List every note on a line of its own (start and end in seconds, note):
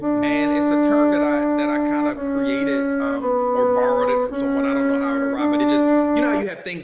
0.00 2.14 D4
2.15 3.20 C#4
3.20 4.28 B3
4.30 5.37 C#4
5.37 6.43 D4